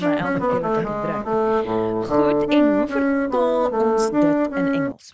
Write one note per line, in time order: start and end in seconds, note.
0.00 0.21 D4
0.23 0.39 C#4
0.39 0.60 B3
0.62 0.83 A3
0.83 1.24 G#3
1.24 1.63 A3
1.63 2.05 A2
2.08 2.46 D3
2.46 2.87 D4
2.88 3.29 C#4
3.29 3.70 B3
3.70 4.11 A3
4.11 4.49 D4
4.49 4.91 C#4